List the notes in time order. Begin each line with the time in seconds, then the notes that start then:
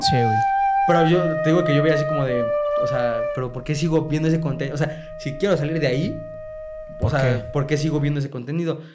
0.00 G5
1.11 D#5
2.26 D5
3.40 D#5